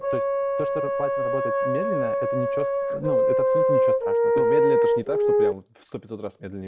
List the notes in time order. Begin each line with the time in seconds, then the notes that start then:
0.00 C#5
3.02 C5
4.00 A#4
5.06 G#4